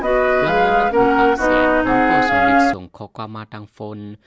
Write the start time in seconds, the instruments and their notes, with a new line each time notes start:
0.00 bassoon B3, clarinet F#4, oboe B4, flute D#5
0.46 bassoon G#3, clarinet G#4, flute F5
0.90 bassoon A#3, clarinet C#4, oboe A#4, flute F#5
1.36 bassoon B3, clarinet D#4, oboe F#4, flute D#5
1.83 bassoon C4, oboe G#4, flute F#5
2.27 clarinet C#4, bassoon C#4, flute F5